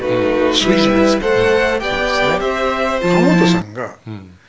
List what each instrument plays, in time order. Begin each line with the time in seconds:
0.00 cello A3, viola D#4, violin F#4 B4
0.59 cello G3, viola E4, violin B4 E5
1.20 cello A3, viola A4, violin C5 F#5
1.79 cello B3, viola G4, violin D5 G5
2.40 cello C4, violin C5 E5
3.00 cello F3, viola F4, violin A5
3.31 viola E4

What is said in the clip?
うん。数字じゃないですか。うん。そうですね。鎌本さんがうん